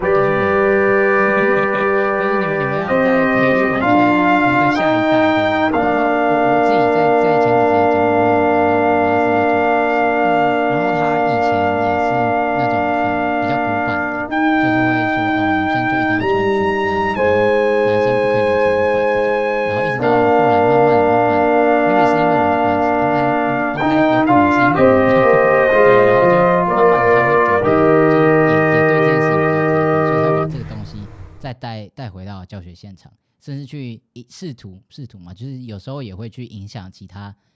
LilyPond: <<
  \new Staff \with { instrumentName = "trumpet" } { \time 4/4 \tempo 4 = 63 d''2. dis''4 | f''4 g''4 f''2~ | f''1~ | f''2. g''4~ |
g''4 ais''4 gis''2~ | gis''4 f''2.~ | f''4 g''8 f''8 dis''2 | d''4 dis''2. | }
  \new Staff \with { instrumentName = "horn" } { \time 4/4 b'2. c''4 | ais'1~ | ais'1~ | ais'1~ |
ais'2 c''2~ | c''4 ais'2.~ | ais'2 c''2 | ais'1 | }
  \new Staff \with { instrumentName = "trombone" } { \time 4/4 g'1 | f'4 dis'4 d'2~ | d'1~ | d'2. dis'4~ |
dis'1~ | dis'4 d'2.~ | d'4 dis'8 f'8 g'4 f'4~ | f'4 g'2. | }
  \new Staff \with { instrumentName = "tuba" } { \time 4/4 g2. c'4 | d'4 dis'4 ais2~ | ais1~ | ais2. dis'4~ |
dis'4 g4 gis2~ | gis4 ais2.~ | ais4 dis'8 d'8 c'8 ais8 gis8 f8 | ais4 dis2. | }
>>